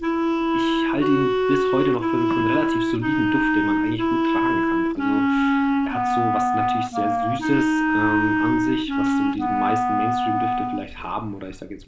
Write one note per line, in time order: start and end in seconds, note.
0.00 0.98 E4
0.98 1.96 F#4
1.99 2.97 E4
3.00 3.96 D#4
3.96 4.94 E4
4.95 5.90 C#4
5.90 6.89 B3
6.91 7.39 A#3
7.39 8.86 D#4
8.86 9.35 C#4
9.37 10.84 B3